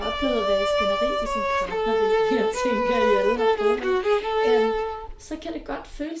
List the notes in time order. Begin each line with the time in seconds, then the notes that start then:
0.00 D5
1.25 C#5
1.70 A4
2.53 B4
3.37 A4
3.57 G#4
3.82 F#4
4.03 G#4
4.22 A4